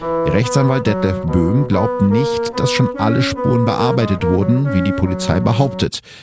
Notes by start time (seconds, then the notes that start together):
0.00 E3
0.41 B3
0.84 F#3
1.26 B2
1.71 B3
2.09 A#3
2.52 B3
2.93 C#4
3.35 B3
3.76 A#3
3.98 G#3
4.20 A#3
4.38 F#3
4.63 C#4
5.03 F#3